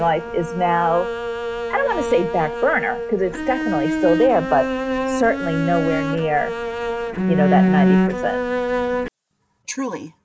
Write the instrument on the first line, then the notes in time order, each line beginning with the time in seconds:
cello
0.00 A#3
3.35 D#4
4.30 C4
5.24 C#4
6.18 A#3
7.16 F#3
8.10 B3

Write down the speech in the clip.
life is now, I don't want to say back burner because it's definitely still there, but certainly nowhere near, you know, that 90%. Truly,